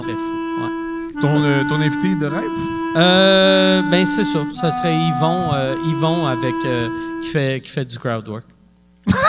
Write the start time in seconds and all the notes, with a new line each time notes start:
0.00 E4
1.13 D4
2.26 E4
3.41 D4
4.54 B3
5.65 E4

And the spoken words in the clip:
serait fou. Ouais. Ton, euh, ton invité de rêve? Euh, ben, c'est ça. Ça serait Yvon, euh, Yvon avec, euh, qui, fait, qui fait du crowd work.